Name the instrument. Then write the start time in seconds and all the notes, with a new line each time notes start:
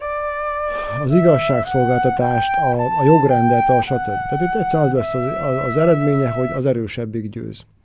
flute
0.00 D5
1.09 E5
1.64 F#5
2.20 G5
2.77 A5
3.29 G5
3.85 F#5
4.95 E5